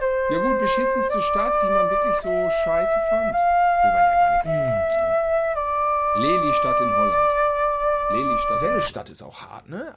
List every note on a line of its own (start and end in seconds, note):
0.00 1.09 C5
1.09 2.20 D5
2.23 3.31 E5
3.31 4.42 F5
4.44 5.55 E5
5.55 8.88 D5